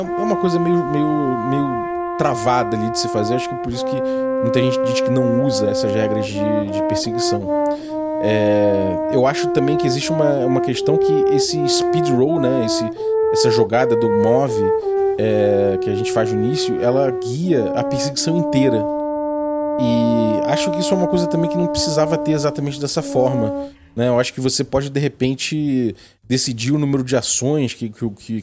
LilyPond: \new Staff \with { instrumentName = "horn" } { \time 4/4 \tempo 4 = 81 f'1~ | f'4 c'2.~ | c'8 d'8 dis'8 f'8 d'8 dis'4.~ | dis'8 f'4 dis'8 f'8 g'4 f'8~ |
f'8 e'4 a'4 ais'4 a'8 | g'8 fis'2. cis'8~ | cis'8 d'2.~ d'8~ | d'2. cis'4 | }